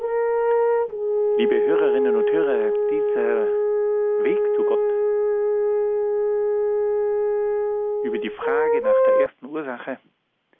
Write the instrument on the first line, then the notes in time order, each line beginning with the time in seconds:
horn
0.00 A#4
0.89 G#4
8.41 A#4
8.82 C5